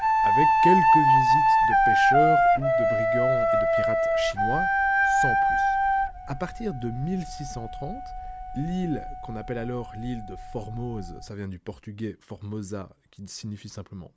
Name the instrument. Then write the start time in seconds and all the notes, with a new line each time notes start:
flute
0.00 A5
1.71 G5
2.13 F5
2.60 E5
4.36 G5
6.08 F#5